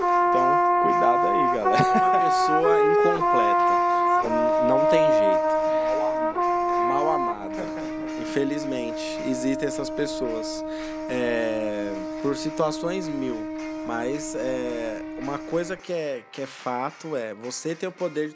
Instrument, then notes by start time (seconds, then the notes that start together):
trombone
0.00 F4
1.64 F#4
2.63 G#4
3.19 F4
4.25 D#4
6.33 F4
7.36 D#4